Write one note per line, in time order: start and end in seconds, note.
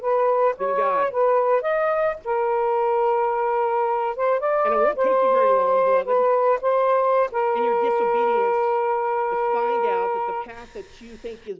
0.00 0.55 B4
0.57 1.10 C#5
1.10 1.61 B4
1.61 2.16 D#5
2.24 4.16 A#4
4.16 4.39 C5
4.39 4.94 D5
4.95 6.04 C5
6.04 6.59 B4
6.61 7.30 C5
7.31 10.48 A#4